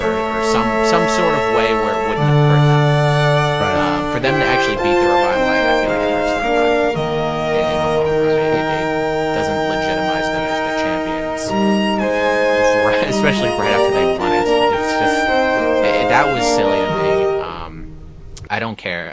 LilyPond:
<<
  \new Staff \with { instrumentName = "violin" } { \time 4/4 \tempo 4 = 110 e''1 | fis''2.~ fis''8. g''16~ | g''8. a''4 g''4 f''4~ f''16~ | f''8. dis''2 g''4~ g''16~ |
g''1~ | g''4 ais''4 gis''2 | ais''2 a''8 ais''8 g''4~ | g''4 f''4. dis''4. | }
  \new Staff \with { instrumentName = "violin" } { \time 4/4 cis''1 | d''2.~ d''8. c''16~ | c''2.~ c''8. ais'16~ | ais'1~ |
ais'1~ | ais'2 c''2 | dis''4 d''8 dis''8 ais'2 | c''2 ais'2 | }
  \new Staff \with { instrumentName = "horn" } { \time 4/4 a'1~ | a'2.~ a'8. g'16~ | g'8. f'4 dis'2 d'16~ | d'8. ais2 dis'4~ dis'16~ |
dis'1~ | dis'1~ | dis'8 f'8 g'4 f'8 d'8 dis'4~ | dis'2 d'4 g'4 | }
  \new Staff \with { instrumentName = "double bass" } { \time 4/4 a1 | d2~ d8. d'4 e'16~ | e'8. f'4 c'8 ais8 gis4 ais16~ | ais8. dis2.~ dis16~ |
dis2. dis'4~ | dis'4 g4 gis2 | g8 gis8 ais8 c'8 d'8 ais8 dis'8 d'8 | c'8 ais8 gis4 ais4 dis4 | }
>>